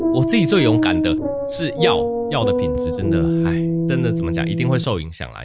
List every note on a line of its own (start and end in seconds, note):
0.00 0.56 E4
0.56 1.17 D#4
1.21 1.77 C#4
1.77 2.38 A#3
2.40 3.01 B3
3.02 4.83 E3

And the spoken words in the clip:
我自己最勇敢的是药药的品质，真的，唉，真的怎么讲，一定会受影响啦。